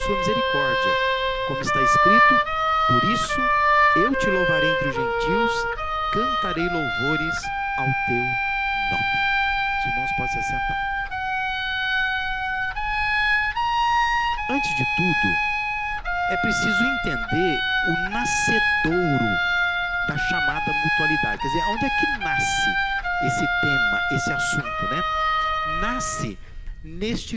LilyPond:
\new Staff \with { instrumentName = "oboe" } { \time 4/4 \tempo 4 = 73 c''2 d''4 dis''4 | d''4 c''4 ais'4 dis''4 | f''4 g''2.~ | g''4. fis''2 gis''8~ |
gis''8 ais''4 gis''2 f''8~ | f''4 fis''4 gis''4 f''4~ | f''8 fis''8 gis''4 ais''8 gis''8 g''4 | f''2 dis''2 | }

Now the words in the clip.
sua misericórdia como está escrito: Por isso eu te louvarei entre os gentios, cantarei louvores ao teu nome. Os irmãos podem se assentar. Antes de tudo, é preciso entender o nascedouro da chamada mutualidade. Quer dizer, onde é que nasce esse tema, esse assunto, né? Nasce neste